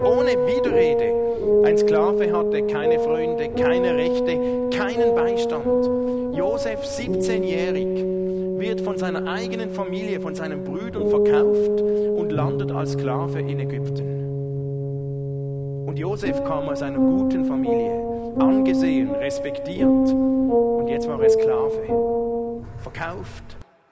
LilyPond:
\new Staff \with { instrumentName = "tuba" } { \time 4/4 \tempo 4 = 85 b4 ais4 gis2 | ais4 b2 ais4 | b4 cis'4 fis2~ | fis2.~ fis8 gis8~ |
gis4. cis2~ cis8~ | cis2. cis'4 | c'4 ais4 c'4 cis'4 | c'4 ais4 a4 ais4 | }